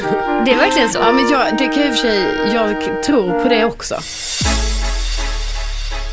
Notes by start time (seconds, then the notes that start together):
0.00 D#4 G4 A#4 G5
0.24 D4 F4
0.45 C4 D#4 C5 A5
0.91 A#3 F4 D5 A#5
1.37 D#4 A#4 G5
2.34 D#3
3.22 A#3 D4 F5
3.48 G#4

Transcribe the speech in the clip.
Det är verkligen så. Ja, men jag, det kan jag för sig, jag tror på det också.